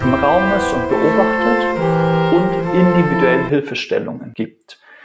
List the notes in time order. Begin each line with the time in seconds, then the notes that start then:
0.00 C4 E4 G4 C5
0.48 B3
0.89 A3 A4
1.35 F4
1.74 E3 G4 A#4
2.63 F3 F4 A4
3.08 E4